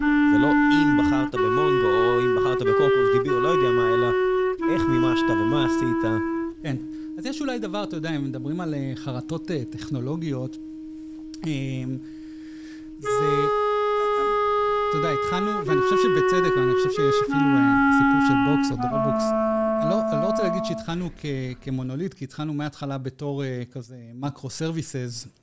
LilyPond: \new Staff \with { instrumentName = "clarinet" } { \time 4/4 \tempo 4 = 92 d'2 fis'2 | g'4 fis'2 e'4~ | e'2 dis'2~ | dis'1~ |
dis'1 | gis'1 | fis'2 gis'8 cis'4.~ | cis'8. b16 a2. | }